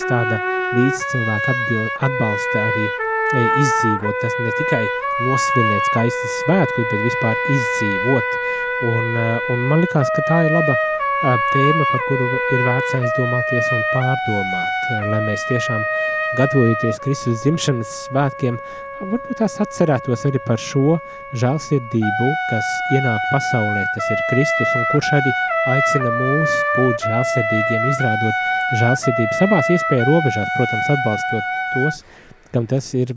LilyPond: \new Staff \with { instrumentName = "trumpet" } { \time 4/4 \tempo 4 = 60 fis'4 cis''4 b'4 a'4 | b'4 cis''4 b'2~ | b'2 dis''4 cis''4 | b'4 dis''4 fis''4 dis''4~ |
dis''4 cis''2.~ | cis''2 fis''2 | e''4 fis''8 e''8 d''4 e''4 | fis''4 e''4 fis''2 | }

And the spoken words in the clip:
tāda līdzcilvēka atbalsta arī izdzīvot. Tas ne tikai nosvinēt skaistus svētkus, bet vispār izdzīvot. Un, uh, un man liekas, ka tā ir laba tēma, par kuru ir vērts aizdomāties un pārdomāt, lai mēs tiešām gatavojoties Kristus dzimšanas svētkiem, varbūt tās atcerētos arī par šo žēlsirdību, kas ienāk pasaulē, tas ir Kristus, un kurš arī aicina mūs būt žēlsirdīgiem, izrādot žēlsirdību savās iespēju robežās, protams, atbalstot tos, kam tas ir